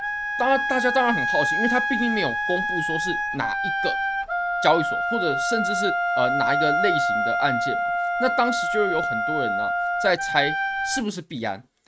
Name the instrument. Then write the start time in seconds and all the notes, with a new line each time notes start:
clarinet
0.00 G#5
3.40 G5
4.27 F5
10.16 G5